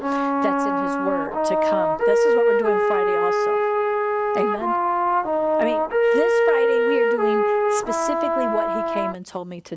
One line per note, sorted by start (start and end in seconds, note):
0.00 1.30 C#4
1.34 1.99 D#4
1.99 2.64 A#4
2.64 4.59 G#4
4.59 5.24 F4
5.24 5.89 D#4
5.91 7.17 A#4
7.17 7.83 G#4
7.85 9.15 E4